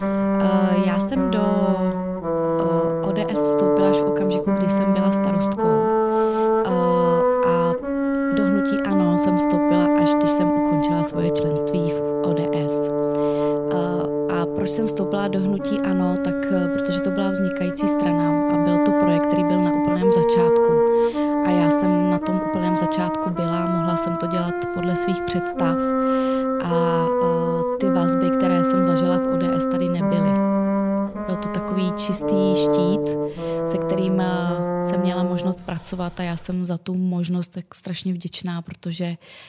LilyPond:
\new Staff \with { instrumentName = "bassoon" } { \time 4/4 \tempo 4 = 54 g4 fis4 e4 d4 | g4 a4 b4 cis'4 | d'2 d2~ | d2 cis'2 |
d'2 ais4 d'4 | dis'4 e'4 f'4 c'4 | b4 c'2 g4 | gis4 d4 e4 f4 | }